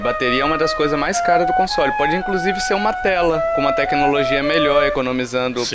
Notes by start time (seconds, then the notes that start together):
0.00 D#5
1.12 F5
1.38 F#5
1.68 G#5
2.19 F#5
3.30 E5
3.84 F#5
4.13 E5
4.41 D5